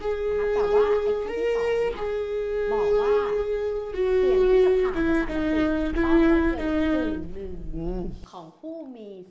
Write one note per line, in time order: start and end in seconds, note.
0.00 1.28 G#4
1.28 1.94 A#4
1.95 3.93 G#4
3.93 4.92 F#4
4.94 5.27 E4
5.28 5.94 D#4
5.94 6.57 E4
6.57 7.23 D#4